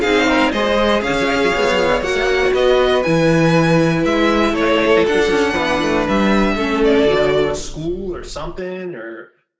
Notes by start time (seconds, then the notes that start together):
0.00 C4 D#4 G#4 F5
0.29 A#4
0.51 G#3 G#4 C5 D#5
1.01 C#4 C#5 F5
1.55 B3
2.01 A#3 F#4 F#5
2.53 B3 B4 D#5
3.02 E3 E4 G#5
4.05 G#3 E5
4.52 A3 A4 C#5
5.06 D4 F#5
5.30 C#4
5.52 B3 B4
5.81 A3
6.07 G3 E5
6.55 A3 C#4 A4
6.84 D5
7.05 D3 F#4